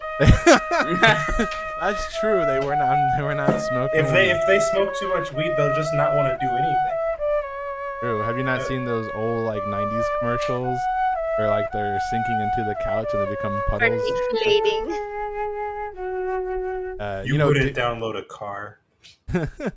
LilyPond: \new Staff \with { instrumentName = "flute" } { \time 4/4 \tempo 4 = 113 dis''1 | e''4 fis''4 dis''2 | e''4 cis''4 dis''4 e''4 | fis''4 e''8 d''8 cis''2~ |
cis''2 d''2 | fis''4 e''4 fis''2 | e''8 d''8 cis''4 b'4 a'4 | gis'2 fis'2 | }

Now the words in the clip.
That's true. They were not. They were not smoking. If they weed. if they smoke too much weed, they'll just not want to do anything. true. Have you not uh, seen those old like '90s commercials where like they're sinking into the couch and they become puddles? deflating. Uh, You, you know, wouldn't di- download a car.